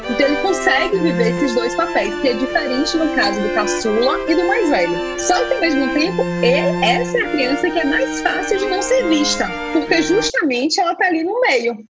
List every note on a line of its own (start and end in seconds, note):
0.00 0.48 B3
0.00 0.90 G4
0.00 0.47 D5
0.00 0.46 G5
0.46 0.92 C4
0.46 2.04 C5
0.46 0.91 E5
0.92 1.37 F3
0.92 2.93 F4
0.92 2.49 A5
1.39 1.82 F4
1.82 2.05 E4
2.04 2.26 D4
2.04 3.15 D5
2.26 2.48 C4
2.51 2.92 A#3
2.51 4.26 G5
2.92 3.37 C4
2.92 3.38 E4
3.19 3.60 C5
3.39 3.83 D4
3.39 3.83 F4
3.60 3.82 B4
3.83 4.27 E4
3.83 4.26 G4
3.83 4.73 C5
4.26 5.60 F4
4.26 4.49 F4
4.26 5.15 A5
4.50 4.72 E4
4.72 4.95 D4
4.72 5.62 D5
4.96 5.18 C4
5.17 5.62 A#3
5.17 6.05 G5
5.62 6.04 C4
5.62 6.07 E4
5.62 7.19 C5
6.04 7.16 F3
6.04 7.63 F4
6.04 7.17 A5
7.20 7.64 D4
7.20 8.52 A#4
7.20 7.64 F5
7.63 9.42 D#4
7.63 8.30 D#4
7.63 8.98 G5
8.30 8.52 D4
8.52 8.76 C4
8.52 9.42 C5
8.76 8.98 A#3
8.98 9.42 G#3
8.98 9.87 F5
9.42 9.87 A#3
9.42 9.84 D4
9.42 10.30 A#4
9.84 10.30 D#3
9.84 10.06 D#4
9.84 10.30 G5
10.10 10.30 D4